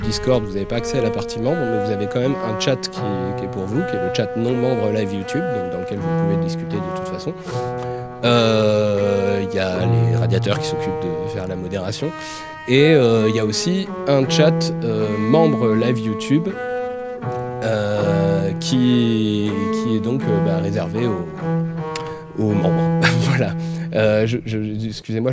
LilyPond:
\new Staff \with { instrumentName = "double bass" } { \time 4/4 \tempo 4 = 80 gis4 ais4 b4 fis4 | b,4 b4 ais4 b4 | e4 fis4 b,4 gis4 | ais4 ais,4 dis2 |
dis'4 b8 a8 gis8 fis8 e4 | a2 b4 b,4 | e4 gis4 a4 e4 | fis8 e8 dis4 e2 | }